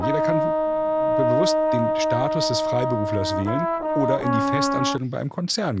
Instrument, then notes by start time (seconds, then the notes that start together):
trombone
0.00 D#4
3.45 E4
3.81 D#4
4.21 C#4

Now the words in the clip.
Jeder kann bewusst den Status des Freiberuflers wählen oder in die Festanstellung bei einem Konzern